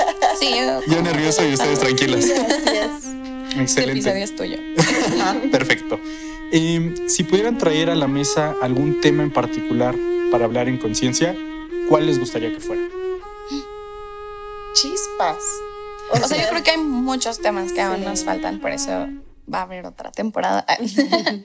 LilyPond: \new Staff \with { instrumentName = "viola" } { \time 4/4 \tempo 4 = 100 g'2 a'8 g'4 f'8 | dis'8 d'8 c'2 dis'4~ | dis'2.~ dis'8 f'8 | dis'8 cis'4 gis'8 g'8 f'4 dis'8~ |
dis'8 f'4 dis'2 f'8~ | f'8 dis'8 f'8 fis'8 gis'2~ | gis'1~ | gis'4 f'4 dis'4 cis'4 | }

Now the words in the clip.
Sí, yo, yo nervioso y ustedes tranquilas. Gracias. Excelente. El episodio es tuyo. Perfecto. Em, si pudieran traer a la mesa algún tema en particular para hablar en conciencia, ¿cuál les gustaría que fuera? Chispas. O, sea, yo creo que hay muchos temas que aún nos faltan, por eso va a haber otra temporada.